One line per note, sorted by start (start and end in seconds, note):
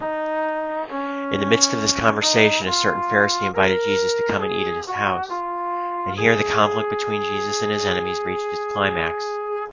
0.00 0.88 D#4
0.88 2.20 C#4
2.20 2.64 D#4
2.65 3.53 F4
3.54 4.39 A#4
4.39 4.83 G#4
4.86 5.29 F#4
5.29 6.17 F4
6.17 9.70 G#4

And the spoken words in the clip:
In the midst of this conversation, a certain Pharisee invited Jesus to come and eat at his house. And here the conflict between Jesus and his enemies reached its climax.